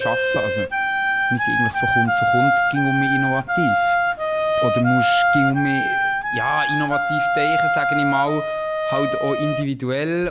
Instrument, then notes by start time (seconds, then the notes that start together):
clarinet
0.00 C5
0.70 G5
1.37 G#5
1.72 G5
2.06 F5
2.74 G5
3.47 F5
4.16 D#5
4.83 F5
5.53 G5
6.22 G#5
6.89 F5
8.25 D#5